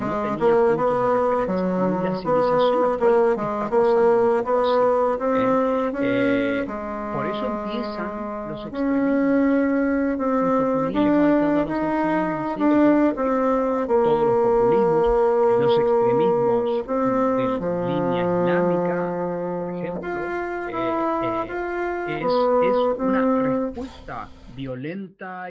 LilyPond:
\new Staff \with { instrumentName = "bassoon" } { \time 4/4 \tempo 4 = 81 gis8 ais8 b4 fis4 b4 | ais8 gis8 ais4 b4 c'4 | cis'4 gis2~ gis8. cis'16~ | cis'4.~ cis'16 c'4 d'4 dis'16~ |
dis'4 d'8. c'4 ais4~ ais16~ | ais2~ ais8. c'4 f16~ | f2. f'4 | e'4 f'4 b4 c'4 | }